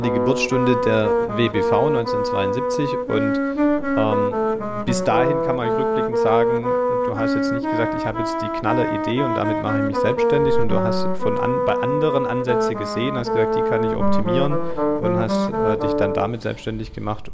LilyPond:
\new Staff \with { instrumentName = "bassoon" } { \time 4/4 \tempo 4 = 118 b,4 b4 ais8 gis8 ais4 | b2 cis'4 d'8 cis'8 | b8 a8 gis8 fis8 e4 a4 | ais4 b4 cis'4 dis'4 |
e'4 dis'4 e'8 dis'8 cis'8 b8 | ais4 fis4 b2~ | b8 a8 gis4 a4. g8 | f8 e8 d8 f8 g8 a8 d4 | }